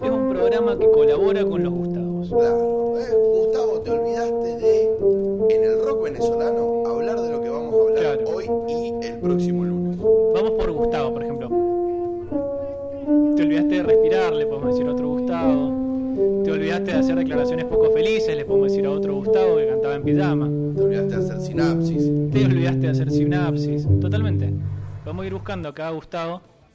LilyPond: \new Staff \with { instrumentName = "tuba" } { \time 4/4 \tempo 4 = 78 c'8 ais8 a8 g8 f4 ais4 | a4 ais4 a8 g8 a4 | ais2 a4 ais4 | f4 a4 ais4 f'4 |
cis'4 d'4 a4 b4 | c'4 g4 c'8 b8 a4 | g4 a4 d4 g8 fis8 | e8 d8 c4 d4 g,4 | }